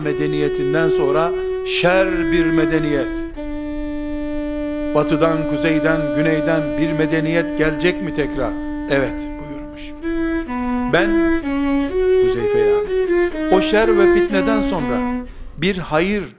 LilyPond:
\new Staff \with { instrumentName = "viola" } { \time 4/4 \tempo 4 = 126 fis'1 | e'2. d'4~ | d'1~ | d'1~ |
d'1~ | d'4 e'4 b4 e'4 | cis'4 fis'4 gis'4 fis'8 f'8 | dis'4 f'4 cis'4 b4 | }